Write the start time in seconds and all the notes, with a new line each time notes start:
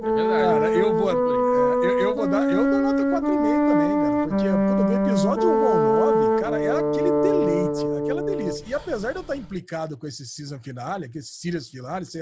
0.00 A3
1.07 B3
2.14 C#4
3.20 D4
4.29 G3
5.34 A3
6.43 D3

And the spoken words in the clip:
É verdade. Cara, eu vou, é, eu, eu, vou dar. Eu dou nota 4,5 também, cara. Porque, puta, do episódio 1 ao 9, cara, era aquele deleite, aquela delícia. E apesar de eu estar implicado com esse season finale, com esse series finale, sei